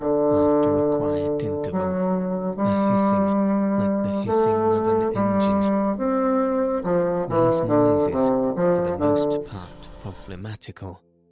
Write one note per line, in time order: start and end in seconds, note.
0.00 1.71 D3
1.71 2.56 F#3
2.56 4.25 G3
4.25 5.11 A3
5.14 5.97 G3
5.97 6.83 C4
6.83 7.26 F3
7.29 7.66 E3
7.66 8.09 D3
8.11 8.54 C3
8.55 8.97 F3
8.97 9.40 D3